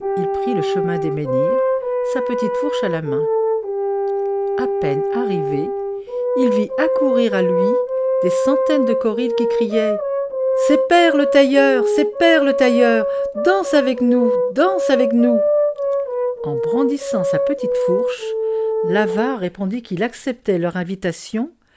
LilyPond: \new Staff \with { instrumentName = "horn" } { \time 4/4 \tempo 4 = 99 g'2 c''4 b'4~ | b'4 a'4 g'2~ | g'2 b'4 c''4 | b'4 c''2 ais'4 |
dis''8 cis''8 c''4 cis''4 gis'4 | cis''2 d''8 cis''8 b'4 | cis''4 d''4 cis''8 b'8 ais'4 | cis''4 b'4 a'2 | }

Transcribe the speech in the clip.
il prit le chemin des menhirs, sa petite fourche à la main. À peine arrivé, il vit accourir à lui des centaines de corilles qui criaient c'est Père le tailleur, c'est Père le tailleur, danse avec nous, danse avec nous. En brandissant sa petite fourche, l'avare répondit qu'il acceptait leur invitation